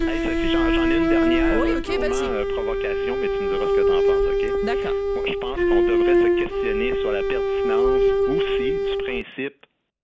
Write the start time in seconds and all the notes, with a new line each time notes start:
0.00 E4
1.85 G4
5.55 F4
6.50 G4